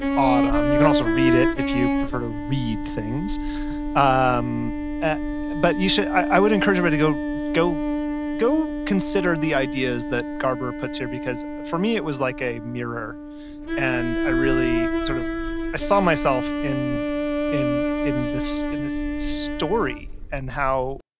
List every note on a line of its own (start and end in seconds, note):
0.00 0.53 C#4
0.53 1.04 D4
1.04 1.56 E4
1.56 2.09 C#4
2.10 13.67 D4
13.67 15.78 E4
15.78 20.00 D4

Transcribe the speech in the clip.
Audm. You can also read it if you prefer to read things. Um, uh, but you should. I, I would encourage everybody to go go go consider the ideas that Garber puts here because for me it was like a mirror, and I really sort of I saw myself in in in this in this story and how